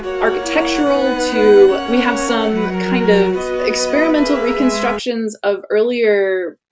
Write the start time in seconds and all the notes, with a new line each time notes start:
0.00 A#3 F#4 C#5 F#5
0.44 E4
0.85 B3 D#4 B4
1.68 A#3 C#4 C#5
2.52 F#3 F#4 B4
2.71 A#4
3.33 B3 B4 D#5
4.16 A#3 G#4 E5
4.57 G#3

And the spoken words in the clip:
architectural to we have some kind of experimental reconstructions of earlier